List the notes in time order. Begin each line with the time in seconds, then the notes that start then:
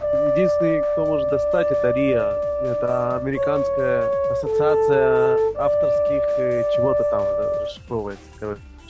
0.00 D5
3.33 C#5
4.43 A4
5.54 D5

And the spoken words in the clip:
Единственный, кто может достать, это РИА. Это американская ассоциация авторских э, чего-то там расшифровывается, короче.